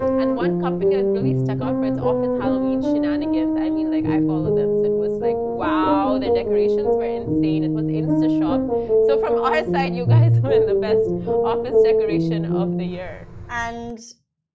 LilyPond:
\new Staff \with { instrumentName = "tuba" } { \time 4/4 \tempo 4 = 149 c'4 f4 g4 c4 | c'4 b4 c'4 d'4 | dis'2 dis4 gis4~ | gis4 ais4 dis'8 d'8 c'8 ais8 |
gis4 ais4 dis2 | dis'4 c'8 ais8 a4 ais4 | f4 ais,4 a8 g8 a8 f8 | ais4 a4 e4 f4 | }